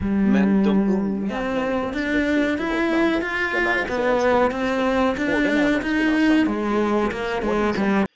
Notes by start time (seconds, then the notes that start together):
0.00 G3
1.29 C4
1.93 D4
2.58 E4
3.21 F4
3.88 B3
4.51 C4
5.17 D4
5.82 D#4
6.46 G#3
7.11 A#3
7.42 G#3
7.76 G3